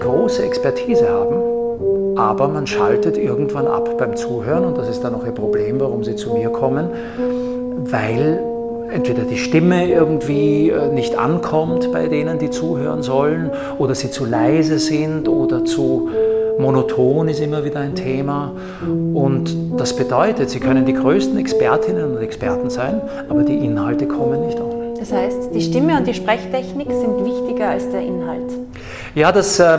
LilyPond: \new Staff \with { instrumentName = "tuba" } { \time 4/4 \tempo 4 = 67 b4 ais4 g4 gis4 | ais4 b4 gis4 ais4 | b4 ais4 b4 ais8 gis8 | ais4 b2 cis'4 |
dis'4 e'4 a2 | fis4 e4 b4 c'4 | a4 b8 cis'8 d'4 ais4 | b8 e8 fis4 b2 | }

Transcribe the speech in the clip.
große Expertise haben, aber man schaltet irgendwann ab beim Zuhören und das ist dann auch ein Problem, warum sie zu mir kommen, weil entweder die Stimme irgendwie äh, nicht ankommt bei denen, die zuhören sollen, oder sie zu leise sind oder zu monoton ist immer wieder ein Thema. Und das bedeutet, sie können die größten Expertinnen und Experten sein, aber die Inhalte kommen nicht an. Das heißt, die Stimme und die Sprechtechnik sind wichtiger als der Inhalt. Ja, das äh,